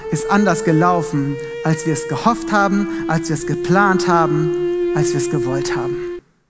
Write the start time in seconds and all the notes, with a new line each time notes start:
0.00 A4
1.12 A#4
2.26 E4
3.39 F4